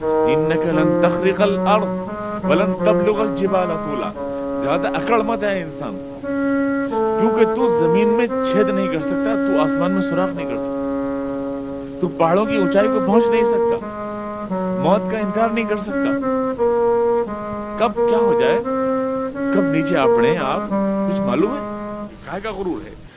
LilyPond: \new Staff \with { instrumentName = "bassoon" } { \time 4/4 \tempo 4 = 87 dis4 f4 fis4 gis8 fis8 | f8 cis8 gis4 cis2~ | cis4 cis'4 a4 ais4 | c'4 cis'2 cis4~ |
cis2 cis'8 c'8 ais4 | gis4 fis4 gis4 cis'8 c'8 | ais4 gis4 ais4 c'4 | cis'4 ais8 gis8 g4 gis4 | }